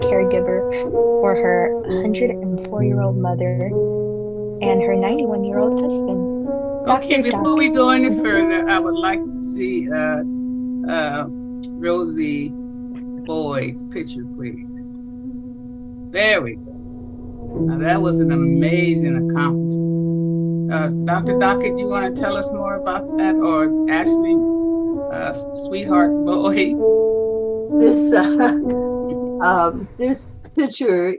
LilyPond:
\new Staff \with { instrumentName = "tuba" } { \time 4/4 \tempo 4 = 65 b4 ais4 fis4 b,4 | gis4 ais4 b4 cis'4 | dis'4 e'4 b2~ | b1~ |
b2. e4~ | e2. b4 | cis'4 dis'4 e'4 cis'4 | d'4 a4 d'4 b4 | }